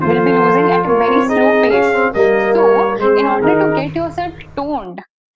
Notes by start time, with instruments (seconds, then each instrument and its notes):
0.00 tuba F3, trombone F4, horn A4, trumpet C5
0.86 tuba A#3, horn A#4, trumpet C#5
1.07 tuba C4
1.27 trombone D#4, horn G#4, trumpet D#5
1.67 tuba C#4, trombone C#4, trumpet F5
1.92 trombone C4
2.13 tuba G3, trombone A#3, horn A#4, trumpet D#5
2.56 trumpet C#5
2.97 tuba G#3, trombone C4, horn G#4, trumpet C5
3.19 trombone C#4
3.40 tuba D#3, trombone D#4, trumpet A#4